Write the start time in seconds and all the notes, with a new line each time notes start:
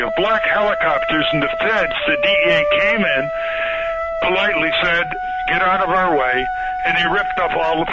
0.00 E5
1.99 D5
2.94 E5
4.99 F#5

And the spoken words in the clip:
of black helicopters and the feds, the DEA came in, politely said, get out of our way, and they ripped up all the